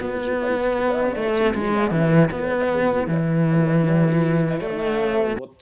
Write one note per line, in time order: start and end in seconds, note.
0.00 1.15 B3
1.15 1.54 A3
1.54 1.91 G#3
1.91 2.29 E3
2.31 3.07 B3
3.07 4.60 E3
4.60 5.37 A3